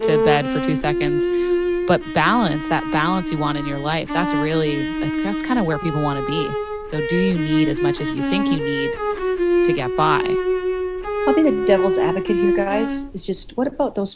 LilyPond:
\new Staff \with { instrumentName = "viola" } { \time 4/4 \tempo 4 = 147 a4 c'4 f'2~ | f'4 dis'2.~ | dis'2 d'4 dis'4~ | dis'2 gis'2~ |
gis'4 ais'4 dis'4 f'8 dis'8 | cis'4 ais'4 gis'8 fis'8 f'4 | fis'2. gis'4 | fis'2 f'4 cis'4 | }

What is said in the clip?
to bed for two seconds. But balance that balance you want in your life that's really that's kind of where people want to be. So do you need as much as you think you need to get by? I'll be the devil's advocate here guys. It's just what about those